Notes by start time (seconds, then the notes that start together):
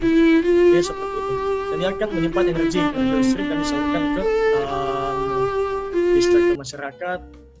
0.01 E4
0.43 F4
0.83 G4
2.11 E4
2.32 F4
2.55 E4
2.74 D4
2.93 C4
3.37 D4
4.20 A4
4.69 G4
5.93 F4